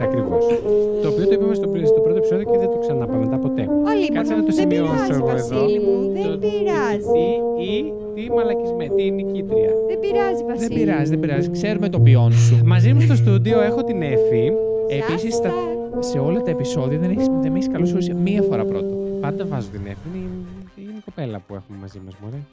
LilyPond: \new Staff \with { instrumentName = "tuba" } { \time 4/4 \tempo 4 = 98 c'8 ais8 gis4 g4 a4 | ais4 c'4 d'4 dis'8 d'8 | c'8 ais8 gis8 g4 gis4 ais8~ | ais8 gis4 ais4 g4 a8~ |
a8 ais4 dis4 f4 ais,8~ | ais,2 ais4 a4~ | a4 ais4 b2 | c'4 f4 g2 | }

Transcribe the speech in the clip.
Ακριβώς. Το οποίο το είπαμε στο, στο πρώτο επεισόδιο και δεν το ξανάπαμε μετά ποτέ. Όλοι Κάτσε μόνο. να το Δεν σημειώσω πειράζει, εγώ εδώ. Βασίλη μου. Δεν Το πειράζει. νικητή ή τη μαλακισμέ, τη νικήτρια. Δεν πειράζει, Βασίλη. Δεν πειράζει, δεν μου. πειράζει. Ξέρουμε το ποιόν σου. Μαζί μου στο στούντιο έχω την Εφη. Γεια Επίσης, στα- σας. Σε όλα τα επεισόδια δεν, έχεις, δεν με έχεις καλωσορίσει μία φορά πρώτο. Πάντα βάζω την Εφη. Είναι, η- είναι η κοπέλα που έχουμε μαζί μας, μωρέ.